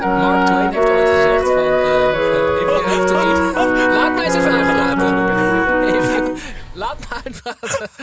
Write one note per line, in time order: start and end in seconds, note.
0.00 0.74 F#3
0.00 0.73 C#4
0.00 0.71 A#4
0.00 0.71 F#5
0.71 1.42 A#3
0.71 2.15 F#4
0.71 1.41 C#5
0.71 1.43 E5
1.41 2.12 B3
1.41 2.82 B4
1.41 2.13 D#5
2.12 2.83 E3
2.12 2.85 G#4
2.12 3.53 C#5
2.82 3.55 F#3
2.82 3.20 F#4
2.82 3.53 A#4
3.20 3.52 E4
3.52 4.23 B2
3.52 4.23 D#4
3.52 4.23 F#4
3.52 4.94 B4
4.23 4.94 F3
4.23 5.31 C#4
4.23 4.96 G#4
4.94 5.64 F#3
4.94 6.37 F#4
4.94 5.65 A#4
5.31 5.48 D#4
5.48 5.66 E4
5.64 6.35 B2
5.64 6.38 D#4
5.64 6.35 B4